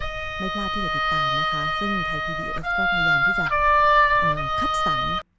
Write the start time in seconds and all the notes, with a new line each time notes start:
0.00 D#5
2.63 F5
3.50 D5
4.35 D#5